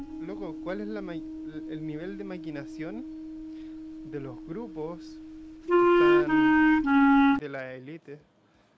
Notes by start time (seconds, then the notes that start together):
0.00 D#4
5.68 F4
6.25 D#4
6.81 C#4